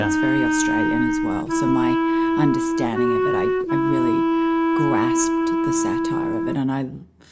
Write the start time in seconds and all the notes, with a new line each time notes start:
0.00 D#4
1.46 E4
2.92 F#4
3.65 E4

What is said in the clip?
that's very Australian as well. So my understanding of it, I, I really grasped the satire of it, and I